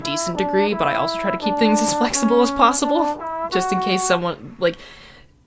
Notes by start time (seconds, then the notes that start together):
0.00 E4
0.35 D4
0.71 E4
1.40 D4
2.13 C#4
2.81 D4
3.20 E4
3.51 F#4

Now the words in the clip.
decent degree, but I also try to keep things as flexible as possible, just in case someone, like,